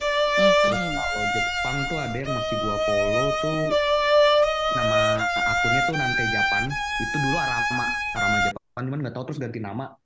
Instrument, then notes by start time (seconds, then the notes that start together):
violin
0.00 D5
0.71 F5
2.25 D#5
3.70 D5
4.43 D#5
5.18 F5
5.92 G5
6.70 G#5
8.16 F5